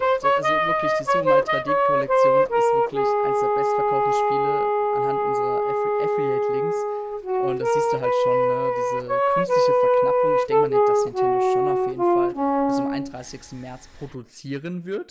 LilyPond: \new Staff \with { instrumentName = "saxophone" } { \time 4/4 \tempo 4 = 146 c''8 cis''8 dis''4. cis''8 c''8 dis''8 | cis''4 c''4 ais'4 gis'4~ | gis'1~ | gis'1~ |
gis'4. fis'4 ais'4 b'8~ | b'2 cis''4 b'4~ | b'4. a'8 gis'4 fis'4~ | fis'4 f'4 cis'2 | }